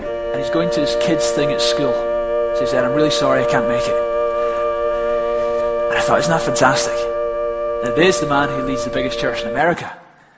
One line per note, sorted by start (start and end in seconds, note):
0.00 9.60 A#3
0.00 9.60 F4
0.00 9.60 A#4
0.00 9.60 D5